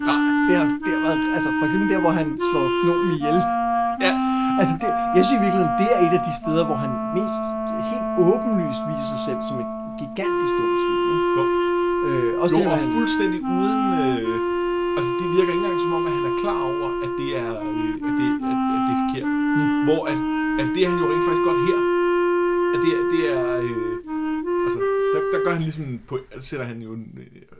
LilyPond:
\new Staff \with { instrumentName = "clarinet" } { \time 4/4 \tempo 4 = 75 d'4 dis'2 f'4 | ais4 c'4 ais2 | a1~ | a8. f'2. dis'16~ |
dis'8. c'4 f'2~ f'16~ | f'2 dis'8 d'8 c'4 | d'4 dis'4 f'2~ | f'2 dis'8 f'8 g'4 | }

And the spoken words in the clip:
Nej. Det har, det har været, altså for eksempel der, hvor han slår gnomen ihjel. Ja. Altså, det, jeg synes virkelig, det er et af de steder, hvor han mest helt åbenlyst viser sig selv som et gigantisk dumt svin, ikke? Jo. Øh, også Jo, det, og han, fuldstændig uden... Øh, altså, det virker ikke engang som om, at han er klar over, at det er, øh, at det, at, at det er forkert. Ja. Hvor at, at det er han jo rent faktisk godt her. At det, det er... Øh, altså, der, der gør han ligesom, på, der sætter han jo øh,